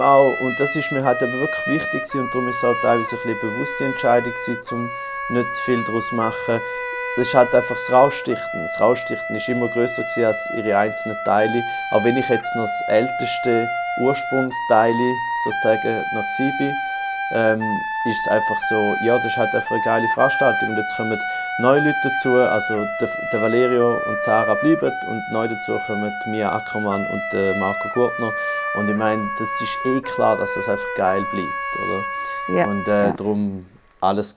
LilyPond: \new Staff \with { instrumentName = "trumpet" } { \time 4/4 \tempo 4 = 58 e''4 dis''4 cis''4 b'4~ | b'8 cis''4. b'2 | e''2. g''4 | f''2 ais''4 g''4~ |
g''4 a''4 g''4 a''8 g''8 | fis''4 g''8 fis''8 e''4 d''4 | fis''2 e''4 d''4 | cis''4 b'4 cis''2 | }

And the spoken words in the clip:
auch, und das ist mir halt eben wirklich wichtig und darum ist es auch teilweise ein bisschen bewusste Entscheidung gewesen, um nicht zu viel daraus machen. Das ist halt einfach das Rausstichten. Das Rausstichten ist immer größer als ihre einzelnen Teile. Auch wenn ich jetzt noch das älteste Ursprungsteil sozusagen noch war, ähm, ist es einfach so, ja, das ist halt einfach eine geile Veranstaltung. Und jetzt kommen neue Leute dazu, also der, der Valerio und Sarah bleiben und neu dazu kommen Mia Ackermann und der Marco Gurtner. Und ich meine, das ist eh klar, dass das einfach geil bleibt, oder? Ja. Und äh, ja. darum alles